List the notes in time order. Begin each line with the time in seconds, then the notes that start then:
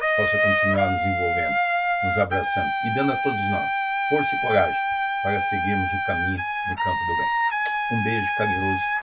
0.00 D#5
0.77 F5
2.30 G5
6.37 G#5
6.77 A#5
7.51 G#5